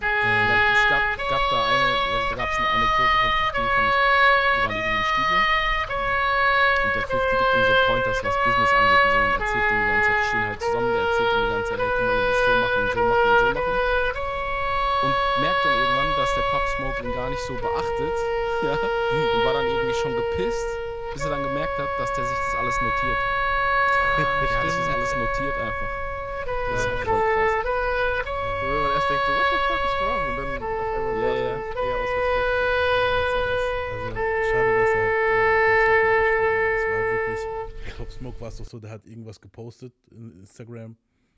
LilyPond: \new Staff \with { instrumentName = "oboe" } { \time 4/4 \tempo 4 = 51 gis'4 cis''4 dis''4 cis''4 | dis''4 cis''4 c''4 cis''4 | gis'4 ais'4 b'4 ais'8 b'8 | cis''2~ cis''8 b'8 ais'4~ |
ais'2 cis''2~ | cis''2~ cis''8 b'8 a'8 b'8 | cis''2 a'4 b'4~ | b'4 a'2. | }